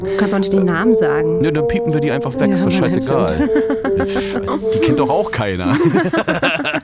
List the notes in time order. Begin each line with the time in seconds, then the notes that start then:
0.00 G3
0.80 A3
1.55 A#3
2.33 C4
3.09 A#3
3.45 A3
3.84 G3
4.60 A3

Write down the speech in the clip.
Du kannst auch nicht den Namen sagen. Ne, dann piepen wir die einfach weg, Ja, ist doch scheißegal. die kennt doch auch keiner.